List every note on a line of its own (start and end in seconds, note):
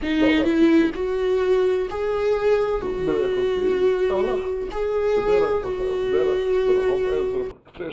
0.02 0.44 D#4
0.44 0.91 E4
0.94 1.88 F#4
1.90 2.81 G#4
2.81 4.68 F#4
4.71 5.62 G#4
5.62 7.50 F#4